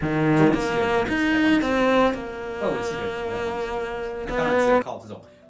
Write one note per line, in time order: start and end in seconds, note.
0.01 0.53 D#3
0.53 1.07 A#3
1.08 1.61 D#4
1.61 2.14 C4
2.14 4.28 A#3
4.29 4.82 B3